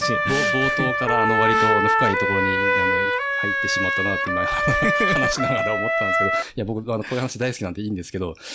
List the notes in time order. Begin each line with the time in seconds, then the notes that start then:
0.00 D5
1.06 A4
2.12 B4
3.19 C#5
4.26 D5
5.39 E5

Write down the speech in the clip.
し。冒冒頭からあの割と深いところにあの入ってしまったなって今 話しながら思ったんですけど、いや僕あのこういう話大好きなんでいいんですけど、